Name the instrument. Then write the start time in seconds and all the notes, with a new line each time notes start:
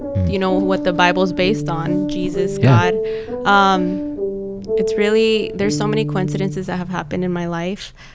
tuba
0.00 C#4
0.49 D4
1.40 D3
1.85 D4
2.33 G3
2.79 A3
3.27 B3
3.50 C#4
3.72 D4
4.16 G3
4.66 A3
5.60 D3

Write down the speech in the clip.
Mm. you know what the Bible's based on, Jesus, Yeah. God. Um, it's really there's so many coincidences that have happened in my life.